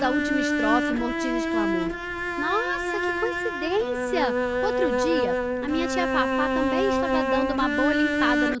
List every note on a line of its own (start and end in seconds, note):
0.00 0.95 D4
0.97 1.90 E4
1.90 3.80 F4
3.80 5.68 B3
5.68 7.58 C4
7.58 8.54 D4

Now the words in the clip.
da última estrofe, Mortina exclamou: Nossa, que coincidência! Outro dia, a minha tia Fafá também estava dando uma boa limpada no